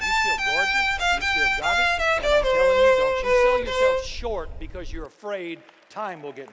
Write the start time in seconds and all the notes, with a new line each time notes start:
0.00 A5
0.38 G5
0.99 F5
1.20 G5
1.63 F5
1.99 E5
2.23 D5
2.42 C5
3.22 B4
3.66 C5